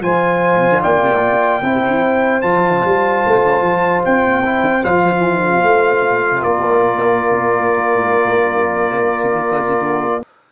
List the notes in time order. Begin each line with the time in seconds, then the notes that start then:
0.00 F3 F4 C5 G#5
0.82 A#3 D5 G5
1.62 C4 E4 C5
2.41 F3 F4 A5
2.84 G3
3.25 A3
3.61 F3
4.04 C4 G5
4.45 E4
4.82 F3 F4 F5
5.62 A3
6.42 A#3 A#4 D5